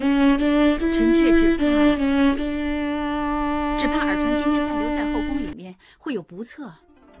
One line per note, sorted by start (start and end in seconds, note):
0.00 0.38 C#4
0.38 0.78 D4
0.79 1.58 E4
1.59 1.97 D4
1.97 2.36 C#4
2.36 5.52 D4